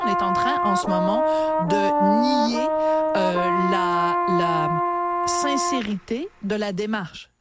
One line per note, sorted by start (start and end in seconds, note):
0.00 0.83 F4
0.86 1.66 D#4
1.66 2.50 D4
2.53 3.34 D#4
3.34 5.84 F4